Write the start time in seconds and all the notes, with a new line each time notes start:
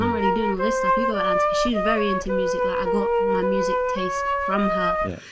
0.00 A#4
0.58 C5
1.12 D5
1.73 D#5
1.95 C#5
2.27 B4
2.84 A#4
3.41 B4
3.95 C#5
4.51 D#5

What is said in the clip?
mm. i'm already doing all this stuff you go atlanta because she was very into music like i got my music taste from her yeah.